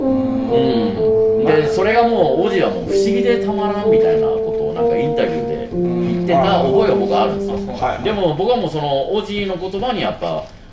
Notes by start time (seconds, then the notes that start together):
0.00 C4
0.48 A#3
0.96 A3
1.90 A#3
2.89 G3
3.81 A3
4.76 A#3
5.72 F3
6.67 G3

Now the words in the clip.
うん、まあ。でそれがもうオジはもう不思議でたまらんみたいなことをなんかインタビューで言ってた覚えが僕はあるんですよ。でも僕はもうそのオジの言葉にやっぱ